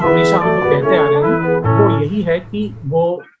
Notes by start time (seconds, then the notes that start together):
0.00 E3 B3 G#4 E5
0.40 F#3 A3 F#4 D5
0.62 G#3 B3
0.81 A3 C#4 E4 C#5
1.03 A4
1.14 D4
1.21 E3 E4 B4
1.41 B3 G#4
1.63 A2 C#4 E4 A4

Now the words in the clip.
हमेशा हम लोग कहते आ रहे हैं वो यही है कि वो